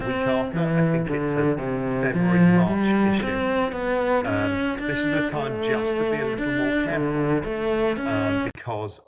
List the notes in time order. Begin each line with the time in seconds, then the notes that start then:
0.00 C4
0.53 E3
1.08 D3
1.58 C3
2.14 F3
2.66 G3
3.22 C4
3.72 B3
4.25 C#4
4.78 D4
5.32 A3
6.38 D4
6.90 D3
7.44 A3
7.96 C#4